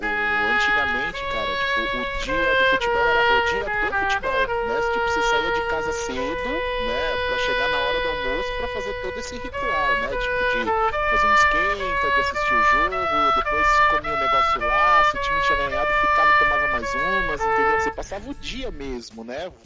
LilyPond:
\new Staff \with { instrumentName = "oboe" } { \time 4/4 \tempo 4 = 107 gis'2 cis''2 | c''4 ais'4. gis'8 g'8 c''8 | ais'2. b'4~ | b'1~ |
b'4 cis''4 b'4 a'8 d''8~ | d''4 cis''4 d''4 e''4 | d''4 e''4 d''4 cis''4 | d''2 cis''4 a'4 | }